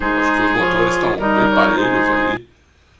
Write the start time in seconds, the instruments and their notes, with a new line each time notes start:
0.00 bassoon G#3, clarinet D#4, oboe G#4, flute C5
0.57 bassoon F3, clarinet F4, flute C#5
1.18 bassoon G3, clarinet D#4, oboe A#4, flute D#5
1.50 flute C#5
1.76 bassoon G#3, oboe G#4, flute C5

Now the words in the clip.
Eu acho que os motores estão bem parelhos aí,